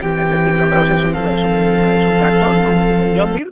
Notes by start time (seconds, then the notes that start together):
0.00 E3 C4 G4 G5
1.12 F3 A4 F5